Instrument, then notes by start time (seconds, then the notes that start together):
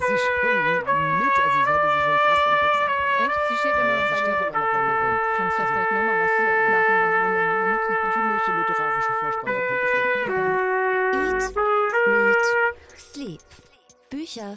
trumpet
0.00 B4
0.86 C#5
1.66 D5
2.87 C#5
3.27 D5
4.53 A4
9.46 B4
10.28 F#4
11.55 G#4
11.93 A#4